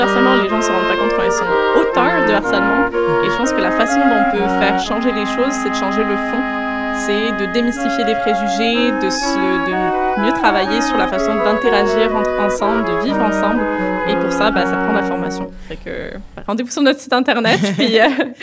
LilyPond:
<<
  \new Staff \with { instrumentName = "flute" } { \time 4/4 \tempo 4 = 124 dis''2 d''4 c''4~ | c''4 ais'4 cis''4 dis''4 | f''4 fis''4 dis''2~ | dis''1 |
f''2 gis''2 | fis''4 gis''8 fis''8 gis''4 e''4 | fis''8 e''8 dis''4 cis''4 dis''4 | b'2 ais'2 | }
  \new Staff \with { instrumentName = "oboe" } { \time 4/4 ais'4 c''4. ais'4. | a'4 f'4 ais'4. gis'8~ | gis'4 ais'4 gis'2~ | gis'1~ |
gis'2. cis''4~ | cis''8 b'4 cis''8 dis''4 cis''4~ | cis''4 b'4 ais'8 gis'8 ais'4 | gis'2 fis'2 | }
  \new Staff \with { instrumentName = "clarinet" } { \time 4/4 g'4 f'4. g'16 gis'16 g'4 | f'8 dis'8 cis'4 f'4 dis'4 | cis'8 c'8 cis'4 c'2~ | c'1 |
cis'2 dis'4 e'4 | fis'4 e'4 dis'4 gis'4 | fis'2 g'8 gis'8 dis'4~ | dis'4 cis'2. | }
  \new Staff \with { instrumentName = "bassoon" } { \time 4/4 g4 a4 ais4 dis4 | f4 ais,4 ais4 c'4 | cis'4 fis4 gis2~ | gis1 |
cis'2 c'4 cis'4 | dis'4 e'8 dis'8 cis'8 c'8 cis'8 b8 | ais4 b4 e'4 g4 | gis8 fis8 f4 fis2 | }
>>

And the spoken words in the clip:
harcèlement, les gens ne se rendent pas compte quand elles sont auteurs de harcèlement. Mhm. Et je pense que la façon dont on peut faire changer les choses, c'est de changer le fond. C'est de démystifier les préjugés, de, de mieux travailler sur la façon d'interagir ensemble, de vivre ensemble. Et pour ça, bah, ça prend de la formation. Fait que bah, rendez-vous sur notre site Internet, puis euh,